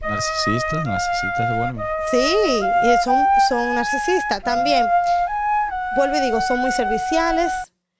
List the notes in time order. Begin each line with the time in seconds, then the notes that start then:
0.01 D#5
0.84 F5
1.76 D#5
2.61 F5
3.07 G5
3.48 G#5
4.42 F5
5.26 G#5
5.69 F#5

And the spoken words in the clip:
Narcisistas, narcisistas se vuelven. Sí, y son, son narcisistas también. Vuelvo y digo, son muy serviciales,